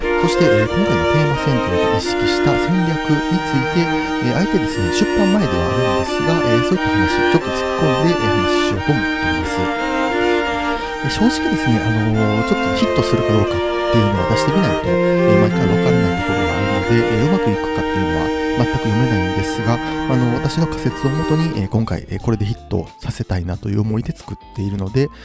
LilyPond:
<<
  \new Staff \with { instrumentName = "violin" } { \time 4/4 \tempo 4 = 89 ais'8 c''8 d''4 dis''4 f''4 | g''2. ais''4 | a''2 g''4 a''4~ | a''4 g''4 f''2 |
g''2 f''4 dis''4 | d''4 c''8 dis''8 c''4 f''4~ | f''2 g''2~ | g''2. ais''4 | }
  \new Staff \with { instrumentName = "violin" } { \time 4/4 f'4 ais'4. a'8 ais'4~ | ais'1 | dis''4 d''4 ais'4 dis''4 | d''4 ais'2.~ |
ais'2 c''2 | ais'2~ ais'8 g'8 a'4 | ais'1~ | ais'1 | }
  \new Staff \with { instrumentName = "viola" } { \time 4/4 d'8 dis'8 f'4 dis'4 f'4 | dis'2. f'4 | g'4 f'4 dis'8 f'8 g'4 | f'4 dis'4 d'8 dis'8 f'8 d'8 |
dis'2 c'4 f'4~ | f'4 g'4 f'4 c'4 | d'8 dis'8 f'8 d'8 dis'2~ | dis'2. g'4 | }
  \new Staff \with { instrumentName = "cello" } { \time 4/4 ais2 c'4 d'4 | dis'4 dis4 dis'4 d'4 | c'4 d'4 dis'8 d'8 c'4 | d'4 dis'4 ais8 c'8 d'8 ais8 |
dis'2 a2 | ais4 dis4 f2 | ais8 c'8 d'8 ais8 dis'2~ | dis'4 dis2 dis'4 | }
>>